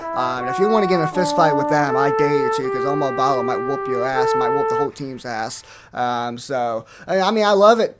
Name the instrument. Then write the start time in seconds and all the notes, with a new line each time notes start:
trombone
0.00 E4
0.38 F#4
1.13 D4
1.87 A4
2.62 G4
4.14 A4